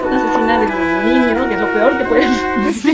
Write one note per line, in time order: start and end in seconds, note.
0.00 0.67 B3
0.00 0.67 D#4
0.00 0.68 F#4
0.00 0.68 A5
0.67 2.02 E4
0.67 1.36 E4
0.67 1.34 B4
0.67 1.33 G#5
1.33 2.70 F#4
1.33 2.02 A#4
1.33 2.67 F#5
2.04 2.70 D#4
2.04 2.70 C5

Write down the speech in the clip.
Una asesina de un niño, que es lo peor que puedes.